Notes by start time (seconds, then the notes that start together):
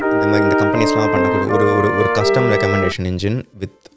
0.00 D#4 G4 A#4
0.73 D4 A4 C5
1.13 C4
1.48 A#3 F4 A#4 D5
2.19 G3 G4 E5